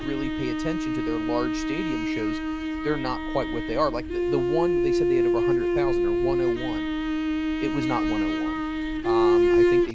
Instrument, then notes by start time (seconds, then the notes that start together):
viola
0.00 D#4
4.09 F4
6.56 D#4
9.04 F4